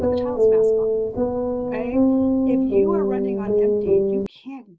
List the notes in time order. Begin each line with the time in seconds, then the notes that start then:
0.00 B3
0.35 A3
1.16 B3
1.92 C4
2.70 G3
3.46 G#3
3.86 G3